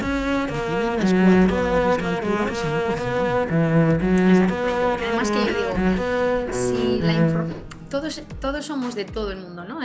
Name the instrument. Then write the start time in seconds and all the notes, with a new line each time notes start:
cello
0.00 C#4
0.48 A#3
1.02 F#3
1.49 B3
1.99 A#3
2.22 G#3
2.48 A#3
2.97 B3
3.50 E3
4.01 F#3
4.49 B3
4.98 A#3
5.21 G#3
5.50 A#3
5.76 F#3
5.97 B3
6.51 B2
6.99 E3